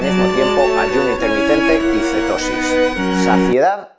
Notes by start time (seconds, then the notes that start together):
0.00 F#3 F#4 D5 A5
0.31 G#3
0.60 A3 C#5
0.89 B3
1.19 C#4 E4 G#5
1.79 A#3 F#5
2.36 B3 D#4 B4
2.95 F#3 C#4 A#4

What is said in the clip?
mismo tiempo ayuno intermitente y cetosis saciedad